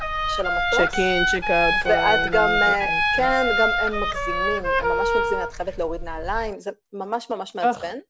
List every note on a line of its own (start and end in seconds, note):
0.00 0.43 D#5
0.43 0.89 F5
0.92 1.38 F#5
1.41 1.84 G#5
1.84 2.30 F#5
2.31 2.77 F5
2.79 3.22 G#5
3.22 3.91 F5
3.92 4.14 D#5
4.14 4.60 C#5
4.63 4.82 C5
4.82 5.51 A#4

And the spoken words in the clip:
של המטוס. check in, check out. ואת גם, האלה. כן, גם הם מגזימים, הם ממש מגזימים, את חייבת להוריד נעליים, זה ממש ממש מעצבן.